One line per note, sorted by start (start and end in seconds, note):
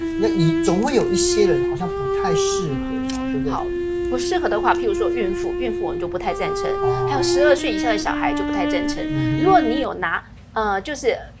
0.00 0.89 E4
0.90 1.79 F4
1.80 2.66 G4
2.66 3.56 C4
3.58 6.26 F4
6.26 7.16 G4
7.16 7.58 F4
7.58 8.02 D#4
8.06 8.96 D4
8.96 9.84 D#4